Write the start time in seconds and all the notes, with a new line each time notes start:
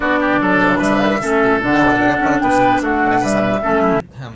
0.00 B3 D4 F#4 D5
0.19 G4
0.41 F#3 A4
0.78 G3 B4 E5
1.21 A3 C#4 A4
1.60 D3 D4 F#5
1.98 D4
2.19 C#4
2.40 B3 B4 G5
2.80 A3 F#4 F#5
3.20 G3 B4 E5
3.62 A3 C#4 A4
3.81 E4